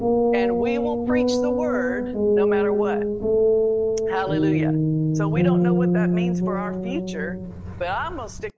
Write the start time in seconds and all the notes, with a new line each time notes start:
0.00 A#3
1.06 B3
2.13 G#3
3.21 A3
4.27 D#3
5.34 F3
6.39 F#3